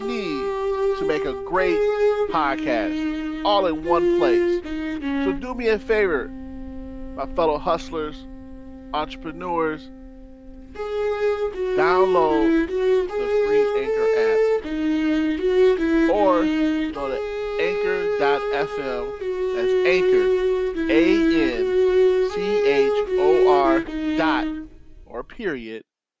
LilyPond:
\new Staff \with { instrumentName = "viola" } { \time 4/4 \tempo 4 = 78 g'2 gis'4 dis'4~ | dis'4 f'4 dis'8 cis'8 c'4~ | c'1~ | c'2 gis'4 fis'4 |
e'8 fis'8 gis'4 a'4 dis'4 | fis'8 e'8 dis'4 gis'2~ | gis'4 fis'2 e'4 | fis'4 gis'4 fis'8. e'16 dis'4 | }